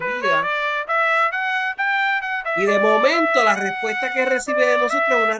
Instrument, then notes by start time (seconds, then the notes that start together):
trumpet
0.00 B4
0.21 C#5
0.42 D5
0.87 E5
1.31 F#5
1.77 G5
2.21 F#5
2.44 E5
2.67 D5
3.12 E5
3.55 F#5
4.46 D5
4.89 E5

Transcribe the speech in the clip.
vidas. Y de momento la respuesta que recibe de nosotros es una